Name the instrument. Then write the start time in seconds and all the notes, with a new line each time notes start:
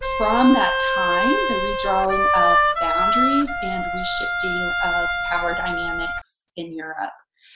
oboe
0.01 C5
2.08 D5
2.75 E5
3.46 F5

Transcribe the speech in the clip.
from that time, the redrawing of boundaries and reshifting of power dynamics in Europe.